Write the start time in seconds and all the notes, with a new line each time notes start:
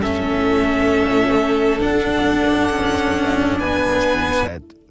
0.00 A3 C#4 A4 E5
1.78 D4 F#5
2.70 C#4
3.59 B3 B4 G#5